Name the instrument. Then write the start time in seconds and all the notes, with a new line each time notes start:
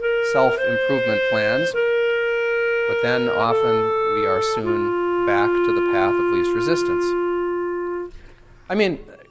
clarinet
0.00 A#4
0.57 C5
1.73 A#4
3.47 A4
4.63 F4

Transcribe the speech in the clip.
self improvement plans, but then often we are soon back to the path of least resistance. I mean,